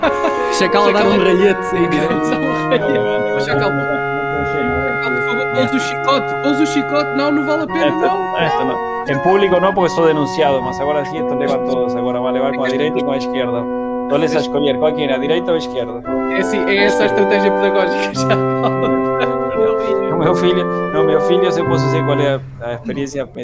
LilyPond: <<
  \new Staff \with { instrumentName = "trumpet" } { \time 4/4 \tempo 4 = 86 cis''2. dis''4 | fis''4 f''2.~ | f''2. ais''4~ | ais''4 gis''4 ais''2 |
dis''1~ | dis''2. e''8 fis''8 | g''2 e''2~ | e''4 d''2 c''4 | }
  \new Staff \with { instrumentName = "horn" } { \time 4/4 gis'4 ais'2. | c''4 cis''2.~ | cis''1~ | cis''1 |
b'1~ | b'2. g'8 a'8 | b'2 g'2 | a'2 g'2 | }
  \new Staff \with { instrumentName = "trombone" } { \time 4/4 f'2 fis'4. f'8 | dis'4 gis'2.~ | gis'2. fis'4~ | fis'4 f'4 fis'2~ |
fis'1~ | fis'2. e'4 | d'2 c'2~ | c'2 b4 e'4 | }
  \new Staff \with { instrumentName = "tuba" } { \time 4/4 cis'8 b8 ais8 gis8 fis8 f8 dis4 | gis4 cis2.~ | cis2. fis4 | ais4 cis'4 fis2 |
b1~ | b2. c'4 | b8 g4. c4 c'8 b8 | a8 g8 f4 g4 c4 | }
>>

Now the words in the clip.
Chacal a dar um ralhete em direto. Chacal, por favor, pousa o chicote. Pousa o chicote. Não, não vale a pena, não. não. Em público não, porque sou denunciado, mas agora sim, estos levam todos. Agora vai levar com a direita e com a esquerda. Olha a escolher, qual é a direita ou a esquerda? É, assim, é essa a estratégia pedagógica já. Calma, yeah. yeah. O meu filho, no meu filho, eu posso dizer qual é a, experiência